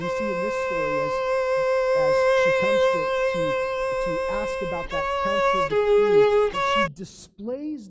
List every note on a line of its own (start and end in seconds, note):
0.00 4.86 C5
4.90 5.69 C#5
5.69 6.50 G#4
6.53 6.88 C#5